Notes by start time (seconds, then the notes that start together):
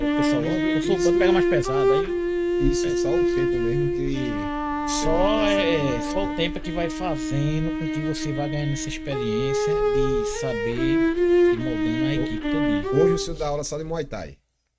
0.00 D4
0.43 D#4
0.83 F4
1.64 G4
2.06 F4
4.13 D4
6.63 D#4
9.10 G#4
10.34 A#4
10.76 E4
11.15 F4
11.57 D#4
12.42 D4
12.83 G4